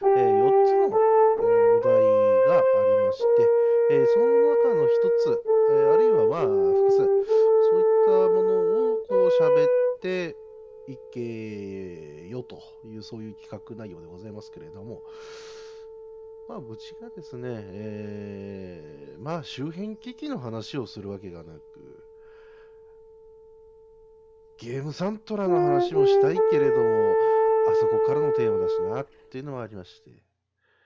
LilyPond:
\new Staff \with { instrumentName = "horn" } { \time 4/4 \tempo 4 = 66 g'4 a'8 ais'8 c''4. ais'8~ | ais'2 a'4 g'4 | a'2 b'4 a'4~ | a'1~ |
a'1~ | a'1~ | a'1 | f'8 g'8 a'2. | }